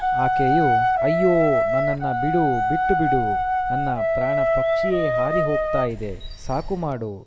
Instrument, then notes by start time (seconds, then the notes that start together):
flute
0.00 F#5
0.97 E5
1.99 F#5
3.95 E5
4.91 D#5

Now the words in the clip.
ಆಕೆಯು, ಅಯ್ಯೋ, ನನ್ನನ್ನು ಬಿಡು, ಬಿಟ್ಟು ಬಿಡು. ನನ್ನ ಪ್ರಾಣ ಪಕ್ಷಿಯೇ ಹಾರಿ ಹೋಗ್ತಾ ಇದೆ, ಸಾಕು ಮಾಡು